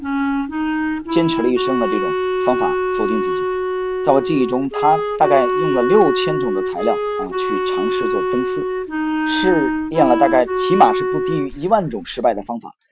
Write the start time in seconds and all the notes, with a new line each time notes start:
0.00 C#4
0.48 D#4
1.05 E4
1.53 F#4
4.70 G#4
5.20 F#4
6.74 G#4
7.29 F#4
8.87 D#4
9.91 E4
10.43 F#4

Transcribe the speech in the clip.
坚持了一生的这种方法否定自己。在我记忆中，他大概用了六千种的材料啊去尝试做灯丝，试验了大概起码是不低于一万种失败的方法，